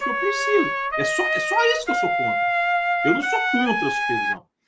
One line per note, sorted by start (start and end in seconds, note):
0.00 0.91 C#5
0.91 1.82 D#5
1.86 3.21 F5
3.21 3.66 F#5
3.66 4.34 G#5